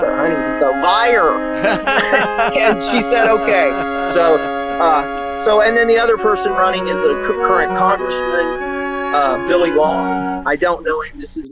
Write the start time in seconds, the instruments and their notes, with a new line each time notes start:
0.00 bassoon C4, clarinet D#4, oboe G#4, flute D#5
0.63 clarinet C#4, bassoon C#4, flute F5
1.21 bassoon C4, clarinet D#4, flute D#5
1.81 bassoon G#3, clarinet G#4, oboe C5, flute G#5
2.45 bassoon C#4, oboe C#5, flute F5
6.14 clarinet F#4, flute F#5
6.44 bassoon G#3, oboe B4
6.73 bassoon F#3, oboe A#4, flute C#5
7.04 bassoon G#3, oboe B4
7.33 bassoon A#3, oboe C#5, flute F#5
7.68 bassoon F#3, oboe A#4
7.96 bassoon B3, oboe D#5, flute G#5
8.59 bassoon C#4, oboe C#5
9.21 bassoon C#3, clarinet F4
9.52 oboe B4
9.80 bassoon F#3, clarinet C#4, oboe A#4, flute F#5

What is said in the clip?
"But honey, he's a liar." and she said, "Okay." So, uh, so, and then the other person running is a c- current congressman. Uh, Billy Long. I don't know him. This is